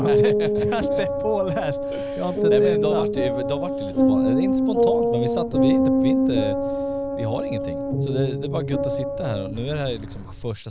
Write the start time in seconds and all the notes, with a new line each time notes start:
0.00 G#3
0.80 C#4
2.35 G#3
3.15 C#4
3.95 C4
4.73 A#3
5.53 C4
6.34 C#4
7.92 C#3
8.71 C#4